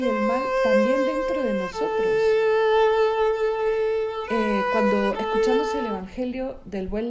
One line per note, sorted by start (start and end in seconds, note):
0.00 1.71 C5
1.71 4.27 A4
4.27 5.13 B4
5.14 6.00 A4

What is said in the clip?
y el mal también dentro de nosotros. Eh, cuando escuchamos el Evangelio del buen